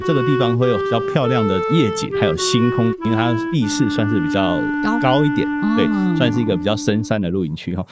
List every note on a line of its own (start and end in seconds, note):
0.00 0.58 F#4
0.58 1.17 G4
1.20 2.09 A4
2.09 2.35 G4
2.35 2.95 F#4
2.98 3.57 E4
3.58 7.11 D4